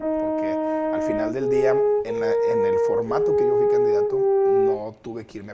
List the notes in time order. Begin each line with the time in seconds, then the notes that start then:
0.00 D#4
1.36 G#4
2.06 A#4
3.06 G#4
4.08 G4